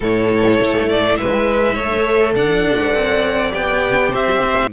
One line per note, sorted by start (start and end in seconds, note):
0.00 0.59 A2
0.00 1.76 E4
0.00 1.17 A4
0.00 0.89 C#5
0.59 1.18 A3
0.89 1.15 D5
1.15 1.78 G#3
1.15 1.74 B4
1.15 2.33 E5
1.74 2.35 A3
1.74 3.51 A4
1.74 2.33 C#5
2.35 2.94 D4
2.35 4.11 D5
2.35 3.53 F#5
2.94 3.52 C4
3.51 4.13 B3
3.51 4.67 G4
3.51 4.12 G5
4.11 4.67 C4
4.11 4.67 C5
4.11 4.67 E5